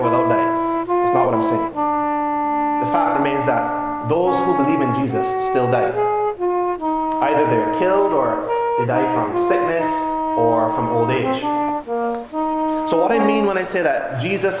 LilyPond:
\new Staff \with { instrumentName = "saxophone" } { \time 4/4 \tempo 4 = 142 e'2 f'4 e'4 | d'1~ | d'2 cis'2 | fis'2 gis'4 f'4 |
dis'1 | ais'4 dis'4 f'4 dis'4~ | dis'2~ dis'8 c'8 d'4 | ais4 dis'2 cis'4 | }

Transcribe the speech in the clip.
without dying. That's not what I'm saying. The fact remains that those who believe in Jesus still die. Either they're killed or they die from sickness or from old age. So, what I mean when I say that Jesus